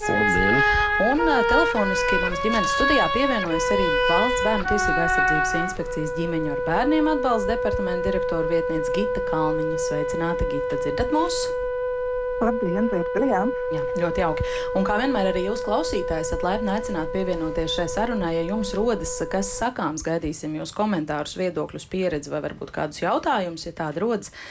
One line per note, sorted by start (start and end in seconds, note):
0.00 1.15 G#4
1.17 1.75 A#4
1.75 2.31 B4
2.31 3.46 C#5
3.49 4.63 B4
4.63 5.77 F#4
5.77 19.62 B4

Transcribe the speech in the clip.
Labdien! Labdien! Un uh, telefoniski mums ģimenes studijā pievienojas arī Valsts bērnu tiesību aizsardzības inspekcijas ģimeņu ar bērniem atbalsta departamenta direktora vietniece Gita Kalniņa. Sveicināta, Gita! Dzirdat mūsu! Labdien, dzirdu, jā. jā. Ļoti jauki. Un kā vienmēr arī jūs klausītāji esat laipni aicināti pievienoties šai sarunai, ja jums rodas kas sakāms, gaidīsim jūs komentārus, viedokļus, pieredzi vai varbūt kādus jautājumus, ja tāda rodas,